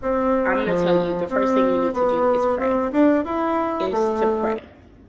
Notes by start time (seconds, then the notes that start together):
0.01 C4
0.66 F3
1.29 C4
1.93 B3
2.58 C4
2.92 D4
3.25 E4
3.91 A3